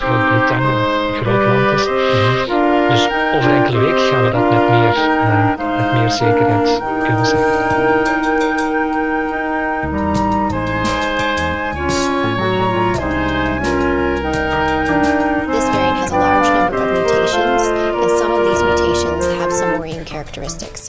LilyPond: <<
  \new Staff \with { instrumentName = "flute" } { \time 4/4 \tempo 4 = 97 c''2 d''4 dis''4 | f''4 g''4 dis''4 f''4 | g''4 f''2 g''4~ | g''1 |
ais''4 gis''2. | ais''4 gis''2 g''4~ | g''4 gis''4 g''8 f''8 dis''4 | f''8 dis''8 d''2 c''4 | }
  \new Staff \with { instrumentName = "oboe" } { \time 4/4 g'4 c''4 b'4 c''4 | ais'2 c''4 ais'4~ | ais'4 c''4 ais'2~ | ais'1~ |
ais'4 c''2 cis''4~ | cis''4 c''4 ais'2~ | ais'4 c''4 d''4 c''4~ | c''4 ais'2~ ais'8 a'8 | }
  \new Staff \with { instrumentName = "clarinet" } { \time 4/4 dis'2 g'2 | f'4 dis'8 f'8 g'4 f'4 | dis'8 d'8 dis'4 d'4 dis'4~ | dis'1~ |
dis'2. f'4 | fis'8 f'8 dis'4 f'4 dis'4~ | dis'2 d'4 g'4 | f'2.~ f'8. dis'16 | }
  \new Staff \with { instrumentName = "bassoon" } { \time 4/4 c'4 gis4 g4 c'4 | d'4 dis'8 d'8 c'4 d'4 | dis'4 gis4 ais4 dis4~ | dis2. dis'4 |
g4 gis2 cis'4 | fis4 gis4 cis'4 dis'4 | d'4 c'4 b4 c'8 ais8 | a4 ais4 ais,4 f4 | }
>>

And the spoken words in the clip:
Groot-Brittannië, wat een groot land is. Mm -hmm. Dus over enkele weken gaan we dat met meer, met meer zekerheid kunnen zeggen. This variant has a large number of mutations, and some of these mutations have some worrying characteristics.